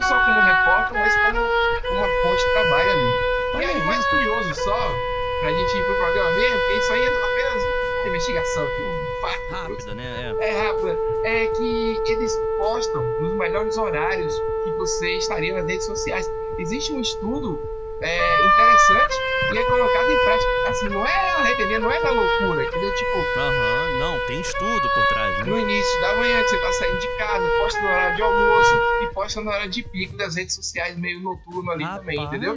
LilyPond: \new Staff \with { instrumentName = "oboe" } { \time 4/4 \tempo 4 = 66 fis'4 gis'8 ais'8 b'2 | cis''4 b'2.~ | b'2.~ b'16 a'8.~ | a'1~ |
a'1 | d''4 c''8 b'4. cis''4 | ais'4 b'2 cis''4 | b'2 ais'8 gis'8 ais'4 | }